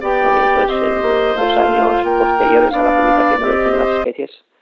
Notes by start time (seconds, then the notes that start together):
0.00 B3 G4 D5 G5
0.67 C4 C5 D#5
1.02 A#3
1.35 A3 F4 F5
2.03 A#3 A#4 G5
2.38 D#4
2.70 B3 D4 D5 F5
3.41 C4 G4 D#5
3.72 C5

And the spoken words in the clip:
Y entonces, en los años posteriores a la publicación del origen de las especies,